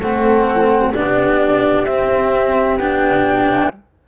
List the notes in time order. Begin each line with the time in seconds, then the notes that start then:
0.00 A3 C4 A4 F#5
0.93 B3 D4 G4 D5
1.85 C4 E5
2.77 B3 D4 G5